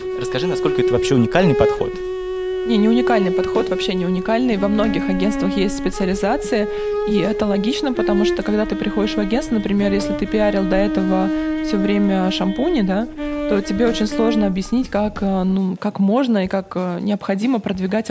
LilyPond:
\new Staff \with { instrumentName = "viola" } { \time 4/4 \tempo 4 = 132 fis'2. gis'4 | fis'1~ | fis'2 cis'2~ | cis'4 gis'2.~ |
gis'4. f'4 dis'4.~ | dis'4. d'4 dis'4.~ | dis'1~ | dis'4 d'4 dis'4 d'4 | }